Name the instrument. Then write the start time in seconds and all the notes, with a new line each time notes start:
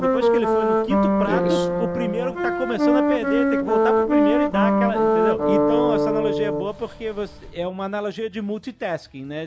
bassoon
0.00 C4
0.19 A#3
0.41 A3
0.88 G3
1.28 F3
2.34 F4
2.77 D4
3.20 C#4
3.66 A3
4.07 D4
4.52 G3
4.92 A3
5.37 D3